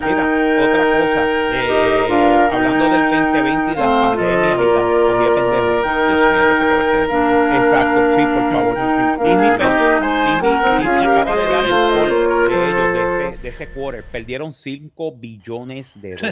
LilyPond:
<<
  \new Staff \with { instrumentName = "flute" } { \time 4/4 \tempo 4 = 144 g''1 | dis''4 f''4 g''2~ | g''4 f''4 dis''4 d''4~ | d''2 g''2~ |
g''4 f''2.~ | f''4 g''4 f''4 dis''4 | gis''4 fis''4 f''4 dis''4 | f''8 dis''8 cis''4 c''2 | }
  \new Staff \with { instrumentName = "oboe" } { \time 4/4 ais'1~ | ais'1~ | ais'4 c''4 a'4 ais'4~ | ais'1~ |
ais'1~ | ais'2~ ais'8 gis'8 g'4 | c''4 ais'4 gis'8 ais'8 c''4~ | c''4. ais'8 a'2 | }
  \new Staff \with { instrumentName = "clarinet" } { \time 4/4 dis'1 | g'4 f'4 dis'2~ | dis'4 c'4 f'2~ | f'2 dis'2~ |
dis'4 d'2.~ | d'4 dis'4 d'4 dis'4~ | dis'4 cis'8 dis'8 f'8 g'8 gis'8 fis'8 | f'1 | }
  \new Staff \with { instrumentName = "bassoon" } { \time 4/4 dis1 | dis'4 d'4 dis'2~ | dis'4 a4 f4 ais4~ | ais4 ais,4 dis2~ |
dis4 ais2.~ | ais4 dis'4 ais4 c'8 ais8 | gis4 ais8 c'8 cis'4 gis4 | a4 ais4 f2 | }
>>